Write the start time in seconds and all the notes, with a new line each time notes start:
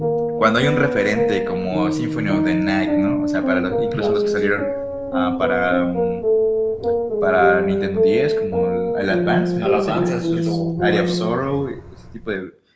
0.00 A#3
0.60 B3
1.14 A#3
1.70 D#3
2.29 D#4
2.86 D4
3.42 C4
3.71 A#3
3.98 G#3
4.57 C#4
5.11 C4
5.40 B3
5.70 C4
5.95 A#3
6.22 A3
6.83 A#3
7.09 G#3
7.37 G3
7.94 A3
8.52 A#3
9.09 F3
9.63 G3
9.94 F3
10.21 E3
10.78 F3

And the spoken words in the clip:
cuando hay un referente como Symphony of the Night, ¿no? O sea, para los- incluso los que salieron ah, para, mm, para Nintendo 10, como el, el Advance, El Advance, es estuvo Area of. Sorrow, ese tipo de...